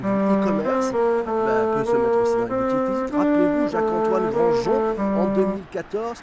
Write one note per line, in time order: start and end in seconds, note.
0.02 0.63 G3
0.63 0.92 C4
0.92 1.23 A#3
1.25 1.85 A3
1.85 2.47 A#3
2.48 3.10 C4
3.10 3.71 D4
3.71 4.32 A3
4.32 4.63 A#3
4.63 4.94 A3
4.96 5.57 G3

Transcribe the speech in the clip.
du e-commerce. Ben, peut se mettre aussi dans les boutiques physiques. Rappelez-vous Jacques-Antoine Grandjean en 2014